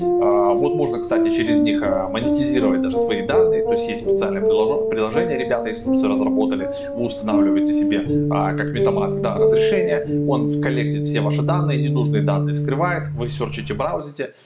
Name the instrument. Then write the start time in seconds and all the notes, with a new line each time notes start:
tuba
0.00 F4
1.09 E4
1.45 D4
1.85 C#4
2.22 D4
2.58 C4
2.93 A#3
3.31 A3
3.65 A#3
4.04 G3
4.39 A3
5.13 A#3
5.85 C4
6.58 C#4
7.29 D4
8.05 D3
8.76 G3
9.36 A3
10.05 D3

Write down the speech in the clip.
А, вот можно, кстати, через них а, монетизировать даже свои данные. То есть есть специальное приложение, ребята из Турции разработали. Вы устанавливаете себе, а, как MetaMask, да, разрешение. Он коллектит все ваши данные, ненужные данные скрывает. Вы серчите, браузите.